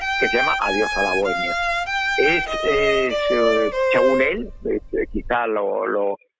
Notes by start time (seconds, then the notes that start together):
0.00 G5
0.60 G#5
1.25 F5
1.86 G5
2.46 D#5
3.10 D5
3.71 C5